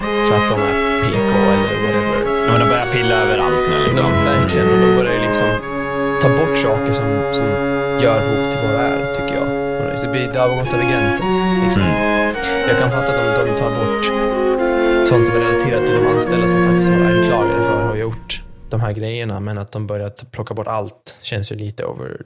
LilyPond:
<<
  \new Staff \with { instrumentName = "oboe" } { \time 4/4 \tempo 4 = 107 dis''4 e''4 dis''2 | e''4 fis''4 dis''4 e''4 | dis''4 c''4 cis''2 | f''1~ |
f''2~ f''8 fis''8 gis''4 | ais''4 gis''4 fis''4 f''4 | dis''2 f''4 cis''4 | c''8 cis''16 dis''16 cis''4 c''4 ais'4 | }
  \new Staff \with { instrumentName = "viola" } { \time 4/4 c''4 cis''2 c''4 | cis''2 b'2 | a'4 gis'2.~ | gis'1~ |
gis'2. cis''4~ | cis''4 c''4 ais'4 gis'4~ | gis'8 ais'8 gis'8 fis'8 f'2 | fis'4 f'2. | }
  \new Staff \with { instrumentName = "horn" } { \time 4/4 gis'2 ais'4 gis'4~ | gis'4 fis'2 e'4 | fis'4 dis'4 cis'2~ | cis'1~ |
cis'2. f'4 | fis'8 f'8 dis'4 cis'2~ | cis'4 c'2 ais4~ | ais2~ ais8 a8 cis'4 | }
  \new Staff \with { instrumentName = "cello" } { \time 4/4 gis4 cis'4 g4 gis4 | cis'4 ais4 b8 a8 gis4 | fis4 gis4 cis2~ | cis1~ |
cis2. cis'4 | fis4 gis4 ais8 c'8 cis'4 | gis2 a4 ais4 | dis4 f2 ais,4 | }
>>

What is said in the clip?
för att de är PK eller whatever. Men, ja, men de börjar pilla överallt nu liksom. De, verkligen, mm. och de börjar ju liksom ta bort saker som, som gör behov till vad det är, tycker jag. Det, blir, det har gått över gränsen. Liksom. Mm. Jag kan fatta att de, de tar bort sånt som är relaterat till de anställda som faktiskt har varit anklagade för att ha gjort de här grejerna, men att de börjat plocka bort allt känns ju lite over